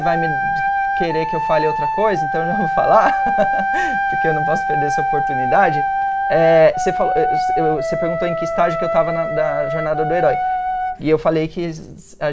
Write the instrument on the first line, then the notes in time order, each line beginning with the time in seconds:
flute
0.00 G5
1.08 A5
2.13 G5
6.71 F#5
7.75 E5
9.90 F#5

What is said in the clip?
vai me querer que eu fale outra coisa, então já vou falar, porque eu não posso perder essa oportunidade. É, você, falou, você perguntou em que estágio que eu estava da jornada do herói. E eu falei que a